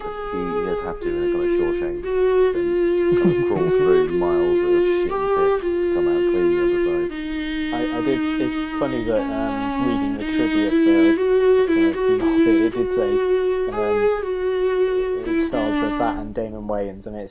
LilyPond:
\new Staff \with { instrumentName = "viola" } { \time 4/4 \tempo 4 = 118 gis'2 f'2 | fis'4 f'2 fis'4 | f'2 g'4 f'4~ | f'2 dis'2~ |
dis'2 cis'2 | dis'4 e'4 fis'4 e'8 fis'8 | e'4 fis'2 gis'4 | fis'2 e'8 d'4. | }